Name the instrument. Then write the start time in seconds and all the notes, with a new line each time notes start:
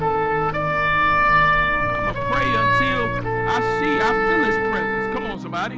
oboe
0.00 A4
0.53 D5
2.14 C#5
3.23 A4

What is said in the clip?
Pray until I see, I feel his presence. Come on, somebody.